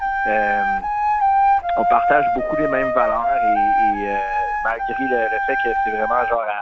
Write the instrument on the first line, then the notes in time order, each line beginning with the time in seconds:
flute
0.00 G5
0.81 G#5
1.20 G5
1.61 F5
2.38 D#5
3.20 F5
3.55 G5
3.92 G#5
4.77 G5